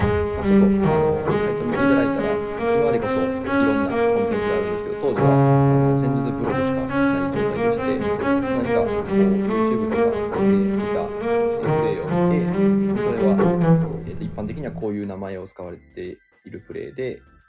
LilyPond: \new Staff \with { instrumentName = "double bass" } { \time 4/4 \tempo 4 = 139 gis4 g4 dis4 gis4 | cis'4 gis4 ais4 c'4 | cis'4 ais4 gis2 | cis2. c'4 |
cis'4 gis8 ais8 c'8 gis8 cis'8 c'8 | ais8 gis8 g4 a4 ais8 gis8 | g4 gis4 ais4 dis4 | f4 g4 gis8 g8 f8 e8 | }